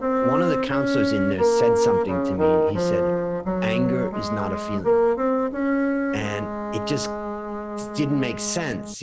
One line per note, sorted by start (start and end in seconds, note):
0.00 0.67 C4
0.67 1.36 C#4
1.37 2.06 A#3
2.07 2.37 C#3
2.37 2.71 D#3
2.74 3.43 F3
3.45 4.11 F#3
4.11 4.80 G#3
4.84 5.16 A#3
5.16 5.50 C4
5.52 6.18 C#4
6.18 8.94 G#3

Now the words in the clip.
one of the counselors in there said something to me. He said, Anger is not a feeling. And it just didn't make sense.